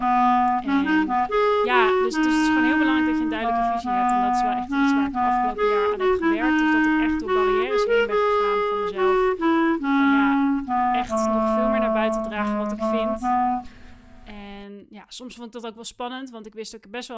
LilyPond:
\new Staff \with { instrumentName = "clarinet" } { \time 4/4 \tempo 4 = 141 b4. cis'8 dis'8 b8 gis'4 | fis'4 dis'2. | ais4 b2 cis'4 | b4 gis'4 fis'8 e'8 dis'4~ |
dis'4 fis'4 gis'8 ais'8 gis'4~ | gis'4 fis'4 e'4 cis'4~ | cis'4 b4 a2~ | a4 gis4 a4 b4 | }